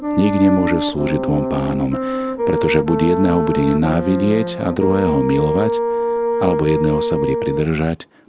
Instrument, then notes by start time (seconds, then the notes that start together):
bassoon
0.00 D4
0.95 C3
1.89 C4
2.37 A#3
2.85 A3
3.81 F3
4.78 A#3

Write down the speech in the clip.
nik nemôže slúžiť dvom pánom, pretože buď jedného bude nenávidieť a druhého milovať, alebo jedného sa bude pridržať